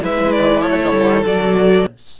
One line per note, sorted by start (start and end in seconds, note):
0.00 0.62 G#3
0.00 1.25 E4
0.00 0.62 B4
0.00 0.31 E5
0.31 0.61 D5
0.61 0.91 A3
0.61 1.86 A4
0.61 1.24 C#5
0.91 1.23 G3
1.26 1.86 F#3
1.26 1.86 F#4
1.26 1.86 D5